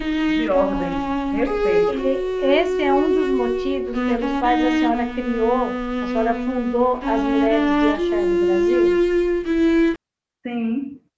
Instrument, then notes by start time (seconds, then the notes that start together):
viola
0.00 D#4
0.52 C#4
1.46 G#4
1.98 F#4
3.93 B3
4.20 C#4
4.44 D#4
4.92 B3
7.02 C#4
7.50 D4
7.97 F4
9.45 E4